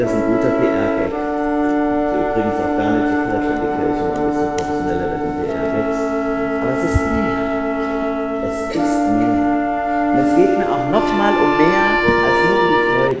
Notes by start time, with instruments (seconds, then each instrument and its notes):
0.00 bassoon C#4, clarinet E4, oboe A4, flute E5
1.10 clarinet D4, bassoon D4, flute F#5
3.31 bassoon D3
5.45 bassoon A3, clarinet C#4, flute E5
8.71 bassoon D4, clarinet D4, flute F5
10.89 clarinet F4, oboe D5, flute A5
12.01 bassoon A#3, flute A#5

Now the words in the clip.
das ist ein guter PR-Gag. Ist übrigens auch gar nicht so falsch, wenn die Kirche mal ein bisschen professioneller wird in PR-Gags. Aber es ist mehr. Es ist mehr. Und es geht mir auch nochmal um mehr als nur um die Freude,